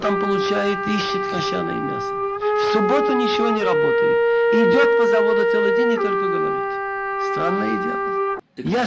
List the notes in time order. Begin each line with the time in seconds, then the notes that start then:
0.01 G4
2.41 G#4
3.59 A#4
5.97 G4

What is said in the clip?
там получает, ищет кошерное мясо. В субботу ничего не работает. идет по заводу целый день и только говорит. Странное дело. Я